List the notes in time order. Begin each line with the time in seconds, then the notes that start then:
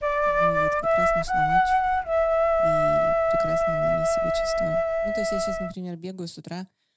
0.01 D5
0.82 E5
1.26 F#5
2.04 E5